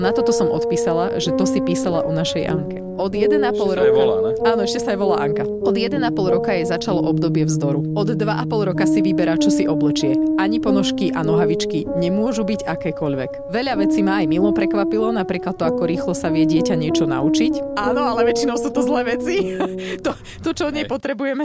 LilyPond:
\new Staff \with { instrumentName = "tuba" } { \time 4/4 \tempo 4 = 96 ais2 c'4 cis'4 | fis4 gis4 a4 ais4 | gis4 g8 dis8 ais4 dis4~ | dis2 dis'4 d'4 |
dis'4 c'4 gis4 cis'4~ | cis'2 dis'4 e'4 | fis'4 b8 cis'8 dis'8 b8 e'8 dis'8 | cis'8 b8 ais4 b4 fis4 | }